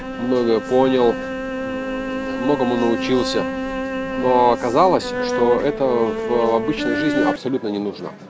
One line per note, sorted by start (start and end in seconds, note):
0.00 5.00 C4
5.01 5.59 B3
5.61 6.77 A3
6.77 7.36 D4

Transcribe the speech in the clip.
многое понял, многому научился. Но оказалось, что это в обычной жизни абсолютно не нужно.